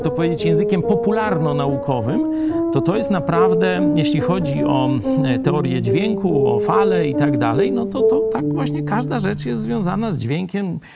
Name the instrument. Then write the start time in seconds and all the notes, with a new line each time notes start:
tuba
0.00 B3
0.19 A#3
0.38 G#3
0.82 A#3
1.24 B3
1.67 C#4
2.07 D#4
2.49 E4
2.93 C#4
3.33 A3
3.75 D4
4.18 B3
4.40 C#4
4.56 D4
5.03 C4
5.44 F3
5.85 G3
6.29 G#3
6.71 A3
7.12 D4
7.53 G3
7.97 A3
8.37 D3